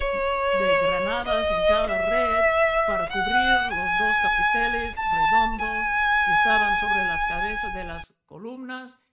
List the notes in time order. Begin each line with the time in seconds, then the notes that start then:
0.00 C#5
1.25 D#5
1.88 E5
3.09 F#5
3.70 G#5
4.96 A5
5.58 G#5